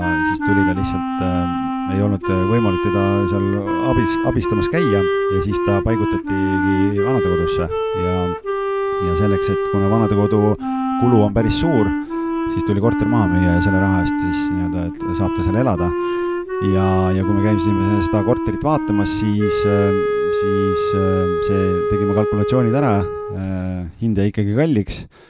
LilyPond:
\new Staff \with { instrumentName = "clarinet" } { \time 4/4 \tempo 4 = 82 dis'8 d'8 c'2 f'4~ | f'4 e'4 f'8 g'4 f'8 | e'8 d'4 g'4 a'4 g'8~ | g'2~ g'8 c'4 d'8~ |
d'8 e'4 d'2~ d'8~ | d'8 e'4 f'4 fis'4 e'8~ | e'4. dis'4 gis'4.~ | gis'1 | }